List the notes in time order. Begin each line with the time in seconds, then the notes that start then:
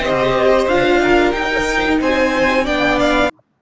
0.00 C4 G4 C5 D#5
0.67 D4 F4 F5
1.02 A#4
1.32 D#4 G5
2.00 C4 C5 G#5
2.64 B3 D4 D5 G5
2.99 F5